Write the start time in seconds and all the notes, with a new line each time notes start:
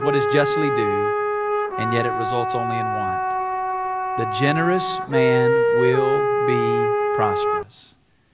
0.00 G#4
1.70 F#4
5.11 A#4
5.93 G#4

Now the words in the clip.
what is justly due, and yet it results only in want. The generous man will be prosperous,